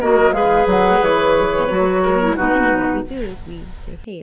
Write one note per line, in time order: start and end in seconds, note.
0.00 0.32 A#3
0.00 0.33 F#4
0.00 0.34 A#4
0.00 0.32 D#5
0.32 0.65 G#3
0.32 1.67 G#4
0.32 2.02 B4
0.32 0.66 F5
0.66 1.00 F#3
0.66 1.03 F#5
1.01 1.68 E3
1.01 2.36 C#5
1.69 2.37 F#3
1.69 2.20 F#4
2.02 2.36 A#4
2.21 2.37 E4
2.36 3.04 B2
2.36 3.04 D#4
2.36 3.03 F#4
2.36 3.04 B4